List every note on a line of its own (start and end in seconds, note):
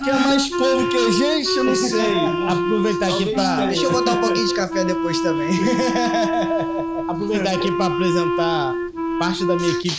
0.00 0.47 C#4
0.49 1.42 F4
1.42 1.88 F#4
1.88 3.29 F4
3.29 3.74 C4
3.74 4.67 F4
4.67 7.48 E4
7.50 8.90 F4
8.92 9.36 E4
9.36 9.83 F4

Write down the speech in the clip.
Que é mais povo que a gente? Eu não sei. Aproveitar aqui Talvez pra. tenha. Deixa eu botar um pouquinho de café depois também. aproveitar aqui para apresentar parte da minha equipe